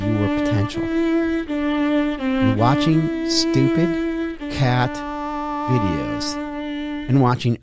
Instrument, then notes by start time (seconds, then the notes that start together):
viola
0.00 D4
0.74 E4
1.47 D4
2.19 C4
2.58 D4
2.91 E4
4.39 D4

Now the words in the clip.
your potential. And watching stupid cat videos and watching